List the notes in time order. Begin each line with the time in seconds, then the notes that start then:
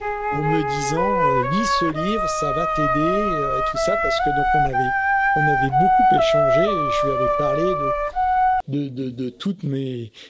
0.00 G#4
0.95 B4
1.43 C#5
1.94 D#5
3.74 E5
4.19 F#5
4.72 G5
5.70 F#5
6.17 E5
6.66 D5
8.12 F#5